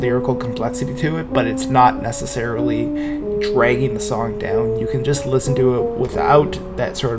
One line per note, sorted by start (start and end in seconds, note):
0.00 1.28 B3
1.30 1.94 C4
1.94 2.55 C#4
2.55 3.19 D4
3.20 4.46 G#3
4.46 5.10 A3
5.12 5.43 C#4
5.45 5.76 B3
5.76 6.08 A#3
6.11 6.38 G#3
6.38 7.02 F#3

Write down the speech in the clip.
lyrical complexity to it, but it's not necessarily dragging the song down. You can just listen to it without that sort